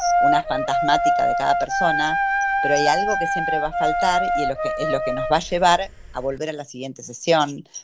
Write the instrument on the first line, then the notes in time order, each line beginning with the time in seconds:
flute
0.00 F5
0.44 D#5
0.65 F5
1.66 G5
3.70 F5
4.54 D#5